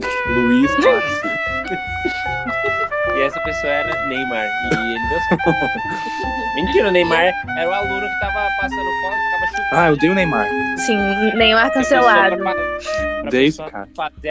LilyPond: \new Staff \with { instrumentName = "trumpet" } { \time 4/4 \tempo 4 = 145 b'4. cis''8 d''4 e''4 | fis''2 e''4 d''4 | e''2 fis''2 | a''4 g''4 a''2~ |
a''4. g''8 fis''2 | g''4 ais''4 a''4 g''4 | gis''2 g''4. f''8 | dis''2 d''4 dis''4 | }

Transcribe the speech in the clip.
Luiz Barsi. E essa pessoa era Neymar. E ele deu certo. Mentira, o Neymar era o aluno que tava passando cola e ficava chutando. Ah, eu dei o Neymar. Sim, Neymar cancelado. Pra, pra Dei esse cara. fazer